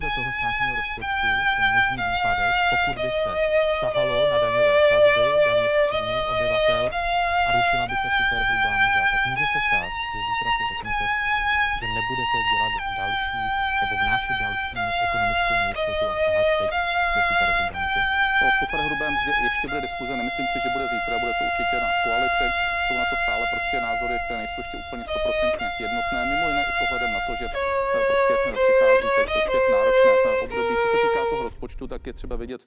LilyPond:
\new Staff \with { instrumentName = "violin" } { \time 4/4 \tempo 4 = 61 gis''4 g''4 f''4 dis''4 | d''2 dis''4 f''4 | g''4. gis''8 ais''4 gis''4 | ais''4 g''2 f''4 |
dis''4 f''4 g''4 gis''4 | f''1~ | f''4. dis''8 f''2 | cis''4 c''8 cis''16 dis''16 c''4 ais'4 | }